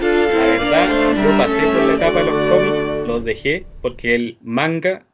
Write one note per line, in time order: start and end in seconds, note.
0.00 0.29 D4
0.00 0.28 F4
0.00 0.57 A4
0.00 1.14 F5
0.31 0.60 C4
0.31 0.60 E4
0.57 0.88 A#3
0.57 1.44 D4
0.57 0.85 D5
0.87 1.16 A3
0.87 1.15 C5
1.16 1.43 G3
1.16 1.44 A#4
1.16 1.97 E5
1.43 2.00 A3
1.43 2.01 C#4
1.43 1.72 A4
1.72 2.01 G4
1.97 3.15 D3
1.97 3.14 A3
1.97 3.10 D5
2.04 3.17 F#4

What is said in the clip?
la verdad, yo pasé por la etapa de los cómics, los dejé porque el manga